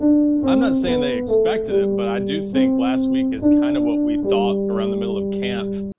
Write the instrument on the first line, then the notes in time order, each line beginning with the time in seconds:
tuba
0.00 D4
0.43 C4
0.86 B3
1.28 A3
1.69 G3
2.53 C4
3.41 D4
4.23 G3